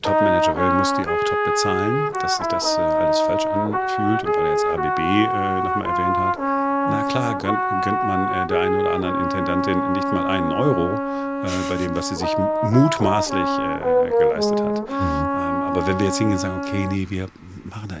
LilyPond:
\new Staff \with { instrumentName = "trombone" } { \time 4/4 \tempo 4 = 113 dis'4 cis'4 gis'2 | fis'8 e'8 dis'2 fis'4 | gis'4 fis'2 f'4 | cis'2 fis'2 |
gis'4 cis'2.~ | cis'2. dis'4 | e'8 dis'8 cis'4 b8 ais8 gis4 | cis'1 | }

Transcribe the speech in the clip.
Top-Manager will, muss die auch top bezahlen, dass sich das äh, alles falsch anfühlt und weil er jetzt RBB äh, nochmal erwähnt hat. Na klar, gönnt, gönnt man äh, der einen oder anderen Intendantin nicht mal einen Euro äh, bei dem, was sie sich mutmaßlich äh, geleistet hat. Mhm. Ähm, aber wenn wir jetzt hingehen und sagen, okay, nee, wir machen da